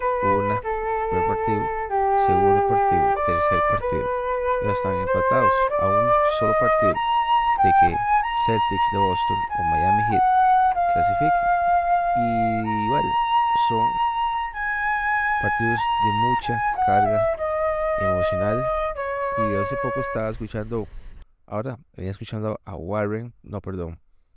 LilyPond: \new Staff \with { instrumentName = "flute" } { \time 4/4 \tempo 4 = 95 b'4 a'2 g'4~ | g'4 d''4 b'2 | c''4 d''4 dis''4 ais''4 | g''8 gis''8 ais''2 gis''4 |
fis''4 f''2. | ais''2. gis''4~ | gis''4 ais''4 gis''8 fis''8 e''8 dis''8~ | dis''2 cis''2 | }